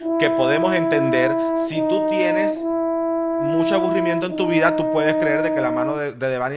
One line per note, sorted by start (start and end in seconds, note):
0.00 1.70 E4
1.70 2.55 D#4
2.55 4.27 E4
4.29 6.00 D#4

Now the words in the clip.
que podemos entender si tú tienes mucho aburrimiento en tu vida, tú puedes creer de que la mano de, de Devani